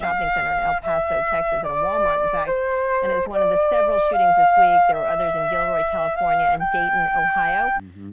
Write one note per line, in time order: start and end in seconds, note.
0.00 0.82 F5
0.82 1.63 E5
1.63 2.45 D5
2.46 3.28 C5
3.32 4.12 D5
4.12 4.93 F5
4.93 6.15 E5
6.15 6.56 F5
6.58 7.80 G5